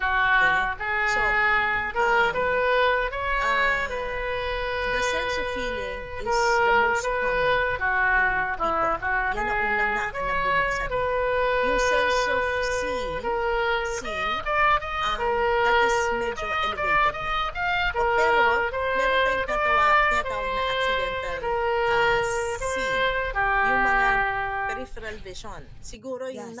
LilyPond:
\new Staff \with { instrumentName = "oboe" } { \time 4/4 \tempo 4 = 77 fis'4 gis'4. ais'8 b'4 | cis''4 b'2. | ais'4 b'4 fis'4 e'8 fis'8 | gis'4 cis''4 b'2~ |
b'4 ais'4 dis''8 d''8 dis''8 ais'8~ | ais'4 dis''8 d''8 dis''8 f''8 ais'4 | c''4 d''4 c''4. ais'8~ | ais'4 c''4 g'2 | }